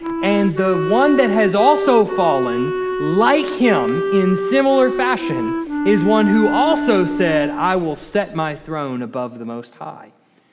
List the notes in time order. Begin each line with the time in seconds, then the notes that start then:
0.00 E4
0.53 F#4
1.53 G4
2.05 F#4
3.60 G4
4.66 F#4
5.16 E4
5.65 D4